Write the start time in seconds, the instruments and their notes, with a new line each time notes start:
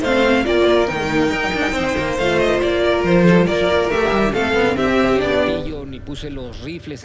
0.00 cello A3, viola C4, violin C5 F5
0.43 cello A#3, viola F4, violin A#4 D5
0.87 cello D#3, viola D#4, violin G5
1.30 cello D#4
1.54 cello D4
1.71 cello C4, violin C5
1.97 cello A#3
2.17 cello A3, viola F4, violin F5
2.39 violin D#5
2.61 cello A#3, violin D5
2.83 violin A#4
3.03 cello F3, violin C5
3.24 violin A4
3.45 cello A#3, violin A#4 D5
3.89 cello A3, viola G4, violin E5
4.11 cello G3
4.33 cello A3, viola C4, violin A4 F5
4.53 cello B3
4.76 cello C4, violin G4 E5
5.18 cello B3, viola D4, violin D5